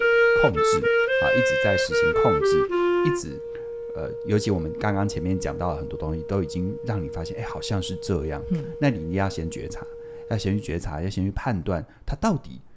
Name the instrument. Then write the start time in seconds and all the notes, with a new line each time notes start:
clarinet
0.00 A#4
0.54 A4
0.81 A#4
1.07 C5
1.90 A#4
2.13 A4
2.40 G4
2.68 F4
3.21 A#4